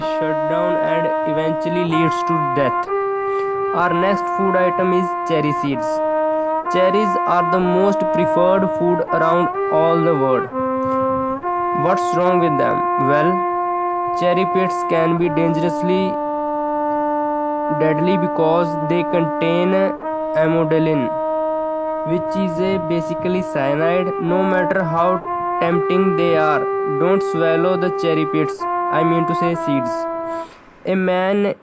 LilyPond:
\new Staff \with { instrumentName = "trombone" } { \time 4/4 \tempo 4 = 63 dis'2 f'4 g'4 | f'2 dis'4 f'4 | dis'4. f'8 g'4 c'4 | f'1 |
d'1~ | d'4 dis'2.~ | dis'4 g'8 d'8 e'8 f'8 g'4~ | g'2 f'4 e'4 | }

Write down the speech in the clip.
shut down and eventually leads to death. Our next food item is cherry seeds. Cherries are the most preferred food around all the world. What's wrong with them? Well, cherry pits can be dangerously deadly because they contain amygdalin, which is a basically cyanide. No matter how tempting they are. Don't swallow the cherry pits, I mean to say seeds. A man